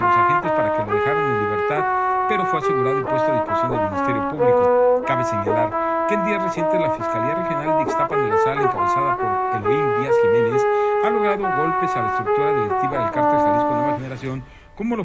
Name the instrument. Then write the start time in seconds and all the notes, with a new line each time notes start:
trombone
0.00 F4
0.43 D#4
0.89 G#4
1.76 F#4
2.61 G4
3.06 D#4
3.47 E4
3.72 D#4
3.91 C#4
4.38 B3
5.02 E4
5.48 D#4
5.70 E4
6.57 D#4
6.99 E4
7.64 D#4
7.88 E4
8.12 G#4
8.30 A4
8.55 G#4
8.62 F#4
8.77 F4
9.18 F#4
9.64 G#4
10.07 A#4
10.51 G#4
11.42 F#4
12.25 G#4
12.69 F#4
12.93 E4
13.13 D4